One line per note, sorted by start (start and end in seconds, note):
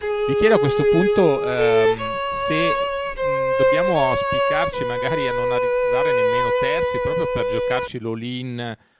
0.01 1.57 G#4
1.57 1.96 A4
1.97 3.16 C#5
3.16 3.95 C5
3.95 4.72 C#5
4.72 7.88 B4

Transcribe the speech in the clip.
Vi chiedo a questo punto ehm, se mh, dobbiamo auspicarci magari a non arrivare nemmeno terzi proprio per giocarci l'all-in